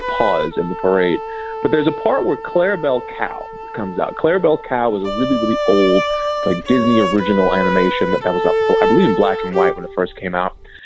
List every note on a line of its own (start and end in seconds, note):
0.00 0.50 B4
0.50 5.04 A4
5.04 6.61 D5
6.65 7.17 C#5
7.18 8.21 B4
8.21 9.51 A4
9.52 9.78 G4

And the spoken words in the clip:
pause in the parade. But there's a part where Clarabelle Cow comes out. Clarabelle Cow was a really really old like Disney original animation that that was up I believe in black and white when it first came out,